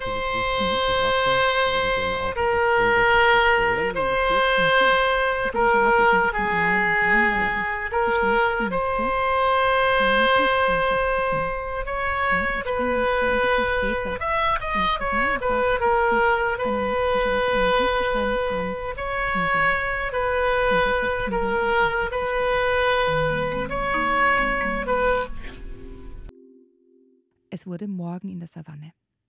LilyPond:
\new Staff \with { instrumentName = "oboe" } { \time 4/4 \tempo 4 = 76 c''2. ais'4~ | ais'4 c''2 ais'4 | gis'2 ais'4 c''4~ | c''2. cis''4 |
b'2 e''8 dis''8 cis''8 b'8 | ais'4 b'2. | cis''4. b'4. ais'4 | b'2 cis''4. b'8 | }